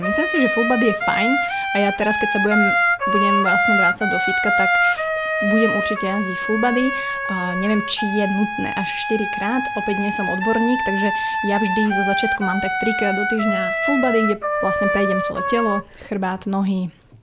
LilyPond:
\new Staff \with { instrumentName = "trumpet" } { \time 4/4 \tempo 4 = 121 dis''2 f''4 g''4 | gis''4 f''4 cis''4 f''4 | fis''4 f''4 dis''2 | cis''1 |
gis''1~ | gis''4 a''2. | g''4 fis''2 e''4~ | e''4 d''2 cis''4 | }